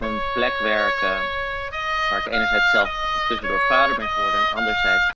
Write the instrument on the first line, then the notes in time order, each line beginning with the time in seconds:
oboe
0.01 C#5
1.71 D#5
2.31 F5
2.84 D#5
3.43 C#5
4.01 D#5
4.56 F5